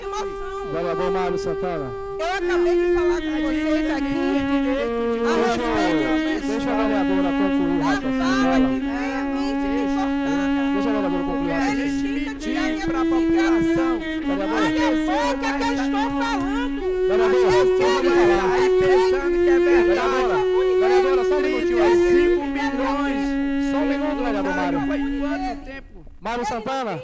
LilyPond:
\new Staff \with { instrumentName = "viola" } { \time 4/4 \tempo 4 = 75 g'2. f'4 | dis'4 cis'4 ais4 dis'4 | cis'2 c'4 cis'4~ | cis'2.~ cis'8 dis'8 |
e'4. dis'16 cis'16 dis'4 cis'4~ | cis'4 fis'4. f'8 fis'4 | f'4 fis'2 f'4 | cis'1 | }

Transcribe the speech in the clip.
remoção. Vereador Mário Santana. Eu acabei de falar com a gente vocês aqui. tem direito de a Deixa, respeito disso. deixa a vereadora concluir o da raciocínio fala dela. que vem cortada. Deixa a vereadora concluir Porque o a raciocínio. gente mentir para a população. Vereador. Olha a boca que eu sa- estou falando. Vereador, eu quero falar. Aí pensando que é verdade. Vereadora, vereadora, só um minutinho aí. 35 milhões. Só um minuto, vereador Mário. foi em quanto tempo? Mário não Santana.